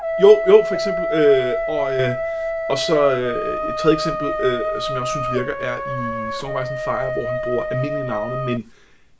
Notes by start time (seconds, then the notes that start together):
0.00 E5
3.21 D#5
5.35 C#5
6.44 D#5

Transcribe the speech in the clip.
Jo, jo, for eksempel. Øh, og, øh, og så øh, et tredje eksempel, øh, som jeg også synes virker, er i Song of Ice and Fire, hvor han bruger almindelige navne, men